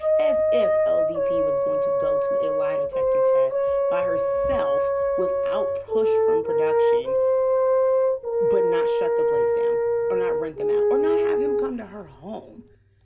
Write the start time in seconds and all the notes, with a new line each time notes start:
0.00 D#5
1.14 C#5
2.91 C5
3.50 C#5
5.88 A4
6.44 A#4
7.04 C5
8.23 A#4
10.56 G#4